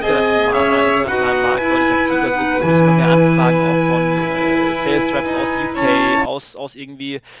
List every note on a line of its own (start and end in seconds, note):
0.00 0.52 C4
0.00 1.06 G#4
0.00 0.52 D#5
0.00 0.52 G#5
0.52 1.04 C#4
0.52 1.06 C#5
0.52 1.04 E5
1.06 1.57 D#4
1.06 1.59 F#4
1.06 5.74 B4
1.06 1.56 F#5
1.56 2.09 E4
1.56 2.33 E4
1.56 2.08 G#5
2.09 2.61 B3
2.09 2.61 F#5
2.33 2.59 D#4
2.61 4.19 E3
2.61 6.25 E4
2.61 5.74 G#5
4.22 5.24 E4
5.24 5.75 D#4
5.74 6.25 C#4
5.74 6.25 C#5
5.74 6.25 A5